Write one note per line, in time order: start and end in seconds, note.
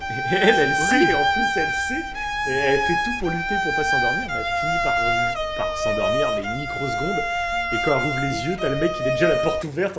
0.00 2.14 G5
2.14 3.21 G#5
3.24 4.28 G5
4.28 5.35 F5
5.35 6.42 D#5
6.43 8.57 F5
8.58 9.62 D#5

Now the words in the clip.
Et elle, elle sait. horrible. En plus, elle sait. Et elle fait tout pour lutter pour pas s'endormir. Mais elle finit par, par s'endormir, mais une microseconde. Et quand elle rouvre les yeux, t'as le mec, il est déjà la porte ouverte